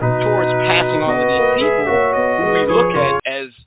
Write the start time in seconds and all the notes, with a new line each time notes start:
0.00 B2 D#4 F#4 B4
1.05 B3 F#4 B4 D#5
1.36 A#3
1.58 G#3 G#4 E5
1.86 A#3 F#4 C#5
2.13 B3 D#5
2.41 G#3 B4
2.68 F3 G#4 C#5
2.94 C#3 F4 A#4
3.06 G#4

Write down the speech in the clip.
towards passing all of these people who we look at as